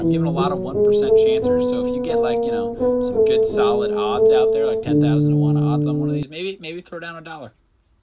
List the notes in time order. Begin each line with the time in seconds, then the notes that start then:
0.00 E3
0.36 F#3
0.73 G#3
1.07 A3
1.42 B3
2.08 A#3
2.79 B3
3.14 A3
3.51 G#3
4.16 A3
4.86 D3